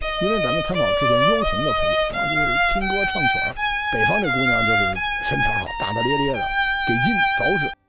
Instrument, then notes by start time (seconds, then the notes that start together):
violin
0.01 D#5
0.74 D5
1.41 D#5
2.12 F5
2.80 G5
3.56 G#5
4.24 F5
4.95 G#5
5.66 A#5
6.34 G5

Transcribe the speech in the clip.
因为咱们参考之前优童的配乐，从小就会听歌唱曲儿。北方这姑娘就是身条好，大大咧咧的，给劲凿实。